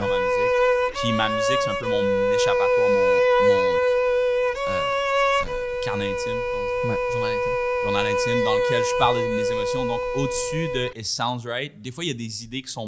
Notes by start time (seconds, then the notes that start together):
0.00 B4
0.93 C#5
1.82 B4
4.55 C#5
5.46 B4